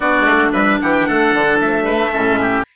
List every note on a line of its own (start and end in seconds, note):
0.00 0.26 B3
0.00 2.12 D4
0.00 0.52 F#4
0.00 0.51 D5
0.26 0.52 A3
0.52 0.80 G3
0.52 0.78 B4
0.52 0.79 E5
0.81 1.08 E3
0.81 1.07 G4
0.81 0.93 F#5
0.93 1.06 G5
1.06 1.34 A3
1.06 1.84 A4
1.06 1.59 F#5
1.34 1.60 D3
1.60 2.13 A3
1.60 2.64 E5
1.84 2.11 B4
2.12 2.64 A2
2.12 2.64 C#4
2.12 2.39 A4
2.41 2.64 G4